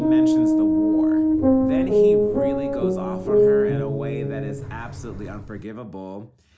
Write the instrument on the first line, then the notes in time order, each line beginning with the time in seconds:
tuba
0.00 D#4
1.42 C4
1.88 G#3
2.34 C#4
2.80 F#3
3.27 G#3
3.68 C#3